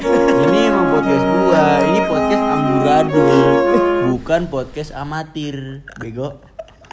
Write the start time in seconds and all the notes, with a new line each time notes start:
0.00 A#3 C#4 F4 C#5
0.52 G#3
1.02 F#3 A#4 D#5
2.06 G#3 C4 G#4
2.61 F#4
3.08 A#3 C#4 F4 C#5
3.62 G#3 F4